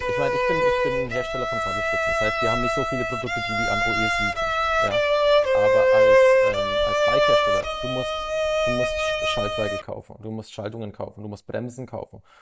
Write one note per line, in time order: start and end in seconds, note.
0.00 1.07 B4
1.10 3.26 E5
3.26 4.35 F5
4.35 4.90 E5
4.91 5.44 D5
5.44 6.53 C5
6.53 7.62 D5
7.63 9.81 D#5